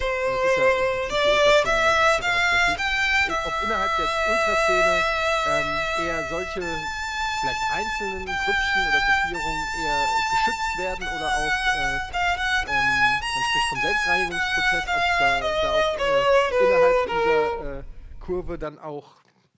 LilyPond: \new Staff \with { instrumentName = "violin" } { \time 4/4 \tempo 4 = 109 c''2 d''4 e''4 | f''4 g''4 e''2~ | e''1 | a''2. g''4~ |
g''4 a''2. | fis''2 f''8 fis''8 gis''4 | ais''4 gis''4 fis''4 f''4 | dis''4 cis''4 b'4 ais'4 | }